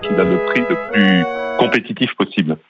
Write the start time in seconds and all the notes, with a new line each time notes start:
0.00 G#3 G#4 B4 E5
0.87 A#3 F#4 C#5 F#5
1.34 E4